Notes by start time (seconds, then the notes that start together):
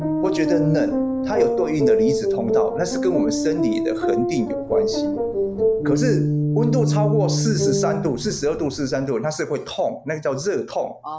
0.00 D#4
0.44 D4
0.90 C4
1.33 A#3
1.78 A3
2.22 G3
2.47 A3
2.68 A#3
2.90 C4
3.12 D4
3.56 E4
4.02 F4
4.46 C#4
4.70 A3
4.93 D4
5.16 A#3
5.33 G3
5.58 A3
5.80 D3
7.58 G3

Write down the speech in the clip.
或觉得冷，它有对应的离子通道，那是跟我们生理的恒定有关系。可是温度超过四十三度、四十二度、四十三度，它是会痛，那个叫热痛，